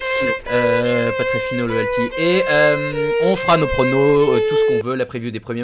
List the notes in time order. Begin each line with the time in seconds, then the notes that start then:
0.00 C5
0.45 B4
0.82 C5
1.68 B4
2.11 C5
2.92 A#4
3.34 C5
4.19 A4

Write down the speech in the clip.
Finaux. Euh, pas très finaux le LT. Et euh, on fera nos pronos, euh, tout ce qu'on veut, la preview des premiers